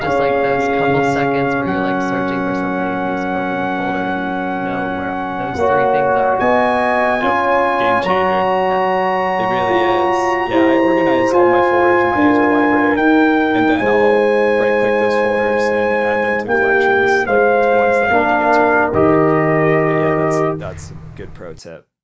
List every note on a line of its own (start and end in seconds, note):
0.00 5.58 C#4
0.00 0.86 C#4
0.00 1.67 G#4
0.00 1.64 F5
0.86 1.65 C#3
1.65 5.55 F#3
1.65 5.58 A#4
1.65 6.39 F#5
5.55 6.38 A#3
5.55 7.20 F#4
5.55 6.40 C#5
6.39 7.22 B3
6.39 7.22 D#5
6.39 8.03 G#5
7.20 8.03 C#4
7.20 8.02 F4
7.20 10.50 C#5
8.03 9.68 F#3
8.03 10.50 F#4
8.03 11.32 A#5
9.68 10.51 F4
10.50 11.31 E4
10.50 11.32 G4
10.50 12.14 C5
11.31 12.14 F4
11.31 12.97 F4
11.31 12.96 G#5
12.14 12.96 D4
12.14 13.79 A#4
12.96 13.79 D#4
12.96 18.10 D#4
12.96 13.77 G5
13.77 16.46 G#3
13.77 16.46 C5
13.77 16.44 G#5
16.46 17.27 A#3
16.46 17.26 G4
16.46 17.26 G5
17.26 18.09 G#3
17.26 18.08 C5
17.26 18.91 F5
18.09 18.92 A#3
18.09 18.92 D4
18.09 20.57 A#4
18.93 20.57 D#3
18.93 20.59 G4
18.93 20.57 D#5